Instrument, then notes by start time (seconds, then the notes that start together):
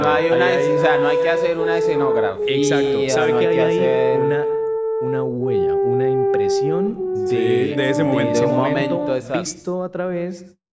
horn
0.00 B4
1.56 A4
2.35 G#4
3.09 A4
5.39 G4
6.95 F#4
7.69 D4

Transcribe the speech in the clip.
no hay una, Ahí hay- o sea, no hay que hacer una escenografía. Exacto. ¿Sabe no que hay hay que ahí hacer- una, una huella, una impresión de, Sí, de ese momento. ese De un momento, exacto. visto a través